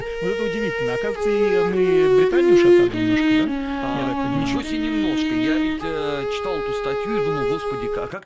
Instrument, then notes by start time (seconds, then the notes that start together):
viola
0.00 A#4
1.15 G#4
1.73 F#4
2.30 F4
2.93 D#4
3.47 C#4
4.63 D#4
5.79 G#4